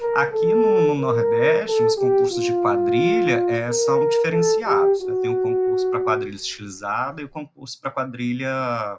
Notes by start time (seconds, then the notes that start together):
0.00 A#4
0.31 A4
0.98 A#4
1.65 A4
1.97 G4
2.30 F4
3.67 A#4
4.30 A4
4.66 G4
4.99 F#4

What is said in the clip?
Aqui no, no, Nordeste, nos concursos de quadrilha, é, são diferenciados. Né? Tem o concurso para quadrilha estilizada e o concurso para quadrilha